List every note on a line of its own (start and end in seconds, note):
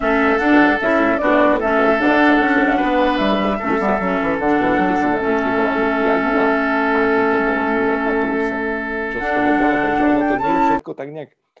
0.00 0.39 A3
0.00 0.39 C#4
0.00 1.21 A4
0.00 0.38 E5
0.38 0.79 D4
0.38 0.81 D4
0.38 0.78 F#5
0.81 1.21 C#4
0.81 1.19 E4
0.81 1.18 E5
1.18 1.61 B3
1.18 1.59 D4
1.18 1.59 F#4
1.18 1.58 D5
1.59 2.00 A3
1.59 1.99 C#4
1.59 2.76 A4
1.59 2.00 E5
1.99 3.59 D4
1.99 2.40 D4
1.99 3.17 F#5
2.40 2.80 C#4
2.76 3.56 B4
2.83 3.19 B3
3.17 3.59 G3
3.17 4.37 E5
3.59 3.80 A3
3.59 3.79 C#4
3.59 10.79 A4
3.79 4.00 G3
3.79 3.99 B3
4.00 4.20 F#3
4.00 4.42 C#4
4.21 4.39 E3
4.39 4.59 D3
4.39 5.18 D4
4.39 5.18 F#5
4.61 4.77 E3
4.77 4.97 F#3
5.00 5.20 D3
5.18 9.20 A3
5.18 9.18 C#4
5.18 9.18 E5
9.18 9.58 D4
9.18 10.40 D4
9.18 10.18 F#5
9.58 9.98 D3
9.99 10.39 D4
10.20 10.39 G5
10.39 10.79 C#4
10.39 10.79 E4
10.39 10.79 A5